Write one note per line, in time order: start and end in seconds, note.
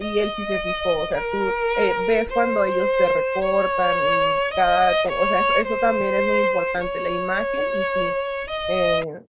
0.00 1.13 D#5
1.13 2.26 A#4
2.29 3.42 C5
3.42 4.51 C#5
4.51 5.07 D#5
5.08 5.63 C#5
5.63 6.76 C5
6.79 8.47 C#5
8.47 9.04 D#5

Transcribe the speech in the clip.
y él sí se fijó, o sea, tú eh, ves cuando ellos te recortan y cada, o sea, eso, eso también es muy importante, la imagen y sí, eh,